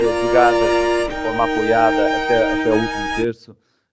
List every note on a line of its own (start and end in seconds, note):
0.00 1.08 A#3
0.00 1.07 F4
0.00 1.10 D5
0.00 1.07 A#5
1.07 3.21 D#4
1.07 3.24 D#4
1.07 3.24 A#4
1.07 2.71 G5
2.71 3.24 G#5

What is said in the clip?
jogadas de, de, forma apoiada até, até o último terço,